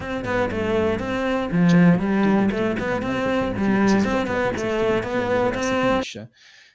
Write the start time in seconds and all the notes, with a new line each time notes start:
0.00 C4
0.25 B3
0.51 A3
0.99 C4
1.51 F3
1.99 G3
2.51 A3
2.79 B3
3.01 C4
3.57 G3
4.04 C4
4.27 B3
4.56 A3
5.03 B3
5.54 C4